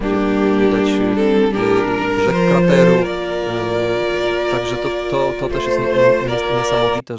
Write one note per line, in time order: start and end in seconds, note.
0.00 2.27 G3
0.00 1.13 A#3
0.00 1.51 D4
0.00 1.15 G4
1.15 1.52 C4
1.15 1.53 A4
1.51 2.28 D4
1.51 1.87 G4
1.51 2.30 A#4
1.87 2.63 A#4
2.27 3.02 F3
2.27 7.00 F4
2.27 3.04 C5
2.66 3.00 A4
3.00 5.49 A#3
3.00 5.47 A#4
3.00 5.51 D5
5.50 6.26 A3
5.50 6.26 C5
5.50 6.28 C5
6.26 7.00 A#3
6.26 7.00 A#4
6.26 7.00 D5